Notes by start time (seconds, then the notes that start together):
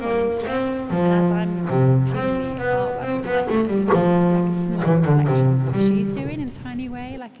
0.00 A#3
0.46 C4
0.90 F3
1.69 C3
2.14 C4
2.58 B3
3.01 C4
3.24 B3
3.48 A3
3.67 G3
3.93 F3
4.85 E3
5.04 D3
5.27 C3
5.72 G3